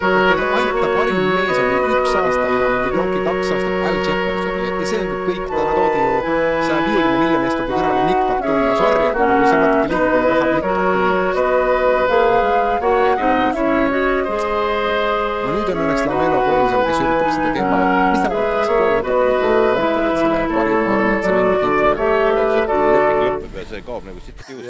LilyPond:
<<
  \new Staff \with { instrumentName = "flute" } { \time 4/4 \tempo 4 = 82 cis''2 dis''2 | cis''2.~ cis''8 a''8~ | a''8 gis''2 fis''4 e''8~ | e''8 fis''8 e''8 dis''4 cis''4 dis''8~ |
dis''8 f''4 fis''4 e''8 dis''4~ | dis''4. e''8 fis''4 gis''4 | fis''4 e''4 dis''4 e''4 | cis''4 d''4 e''4 d''4 | }
  \new Staff \with { instrumentName = "oboe" } { \time 4/4 ais'8 b'8 cis''4. b'16 ais'16 b'4 | ais'2.~ ais'8 b'8~ | b'2.~ b'8 cis''8~ | cis''8 fis'4 b'4 ais'4 b'8~ |
b'4. cis''8 dis''8 cis''4 c''8~ | c''4. cis''8 b'2 | ais'4 b'8 cis''8 b'2 | a'4. d''8 cis''8 b'8 a'4 | }
  \new Staff \with { instrumentName = "clarinet" } { \time 4/4 fis'1~ | fis'1~ | fis'8 e'2 fis'4 gis'8~ | gis'8 cis'4 dis'8 e'8 fis'4.~ |
fis'8 gis'4 fis'8 dis'8 e'8 fis'8 gis'8~ | gis'2 fis'4 e'8 dis'8 | cis'4 gis'4 fis'4 e'4~ | e'4 fis'4 g'4 fis'4 | }
  \new Staff \with { instrumentName = "bassoon" } { \time 4/4 fis8 gis8 ais8 fis8 b4 b,4 | fis2.~ fis8 dis8~ | dis8 e4 e'4 dis'4 cis'8 | b8 ais4 b4 fis4 b8~ |
b8 ais8 gis8 ais8 c'8 cis'4 gis8~ | gis4. cis'8 dis'8 b8 e4 | fis4 gis8 ais8 b8 a8 gis8 e8 | a8 g8 fis8 d8 a4 d4 | }
>>